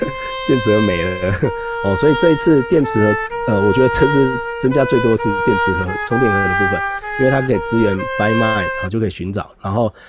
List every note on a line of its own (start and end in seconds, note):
0.00 1.38 C5
1.43 2.83 A#4
2.83 3.29 A4
3.30 4.69 A#4
4.69 5.16 B4
5.18 5.86 A#4
5.86 6.09 G#4
6.09 7.01 G4
7.01 7.48 G#4
7.52 7.97 A#4
7.97 8.89 C5